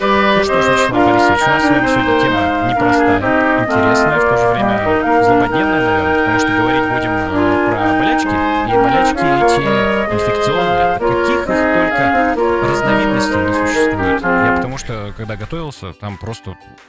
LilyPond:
<<
  \new Staff \with { instrumentName = "flute" } { \time 4/4 \tempo 4 = 131 d''4 dis''4 f''4 g''4~ | g''4 f''2 dis''4~ | dis''4 d''4 dis''4 f''4 | g''1 |
gis''4 g''4 gis''4 g''4 | f''4 dis''2 f''4 | cis''4 dis''4 f''4 cis''4 | dis''8 cis''8 c''4 ais'4 gis'4 | }
  \new Staff \with { instrumentName = "oboe" } { \time 4/4 b'4 c''4 ais'2 | c''2 ais'8 gis'8 g'4 | f'2 g'4 ais'4~ | ais'1~ |
ais'2 c''4 ais'4 | gis'8 cis''4. c''2 | ais'4 gis'2 ais'4~ | ais'4. gis'4 g'8 f'4 | }
  \new Staff \with { instrumentName = "clarinet" } { \time 4/4 g'2 f'4 dis'4~ | dis'2 d'4 dis'4 | c'4 ais4. dis'4 d'8 | dis'1 |
f'4 dis'2 cis'8 dis'8 | f'4 ais'4 gis'2 | f'4 dis'4 cis'8 dis'8 f'4 | dis'2~ dis'8 cis'8 c'4 | }
  \new Staff \with { instrumentName = "bassoon" } { \time 4/4 g4 c'4 d'4 dis'8 d'8 | c'8 ais8 gis4 ais4 c'4 | a4 ais4 g8 dis8 ais4 | dis2. dis'4 |
d'4 dis'4 gis4 ais8 c'8 | cis'8 ais8 g4 gis4 f4 | ais4 c'4 cis'8 c'8 ais8 gis8 | g4 gis4 dis4 f4 | }
>>